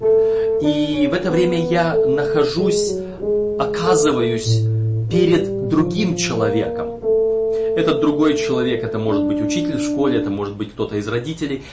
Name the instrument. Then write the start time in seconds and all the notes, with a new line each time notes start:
tuba
0.00 A3
0.63 D4
0.93 C#4
1.29 B3
1.90 A3
2.57 G#3
2.87 F#3
3.21 G#3
3.82 A3
4.44 A2
5.11 G3
5.76 F3
6.37 A#3
7.02 A3
9.08 D4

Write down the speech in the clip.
И в это время я нахожусь, оказываюсь перед другим человеком. Этот другой человек, это может быть учитель в школе, это может быть кто-то из родителей,